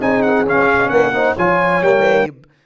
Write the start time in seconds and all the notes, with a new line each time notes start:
0.00 C4 D#4 G#4 G#5
0.22 F#5
0.44 C#4 F5
0.88 A#3 A#4 F#5
1.13 D#4 C5
1.35 F3 F4 C#5 G#5
1.81 G3 A#3 G5